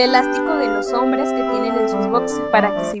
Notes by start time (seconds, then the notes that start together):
0.00 B3 D4 G4 G5
0.44 F5
0.84 C4 E5
1.45 B3
1.68 A3 A4
1.90 G3
2.12 F3 D5
2.27 D3
2.48 G3 B3 D4
2.72 F3 A3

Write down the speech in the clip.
elástico de los hombres que tienen en sus boxers para que se